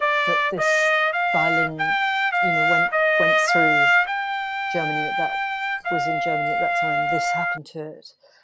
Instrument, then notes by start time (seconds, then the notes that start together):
trumpet
0.00 D5
0.57 D#5
1.12 F5
1.78 G5
2.32 F5
2.91 D#5
3.47 F5
4.06 G5
5.84 F5